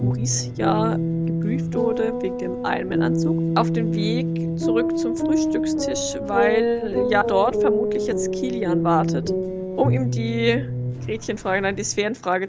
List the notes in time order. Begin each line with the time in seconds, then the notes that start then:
0.00 B2
0.58 E3
1.73 B3
2.89 E3
4.60 E4
5.19 D#4
5.77 C#4
6.32 A#3
6.94 B3
7.21 A#3
7.51 G#3
8.09 F#3
8.63 E3
9.25 F#3
9.83 B2